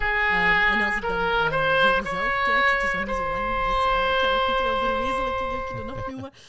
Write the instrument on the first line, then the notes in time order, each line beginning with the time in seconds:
oboe
0.00 G#4
1.02 A#4
1.51 C5
2.04 C#5
3.07 C5